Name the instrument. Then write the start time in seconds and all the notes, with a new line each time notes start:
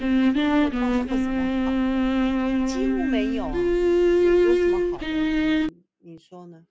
viola
0.00 C4
0.35 D4
0.71 B3
1.07 C4
3.53 F4
5.01 D#4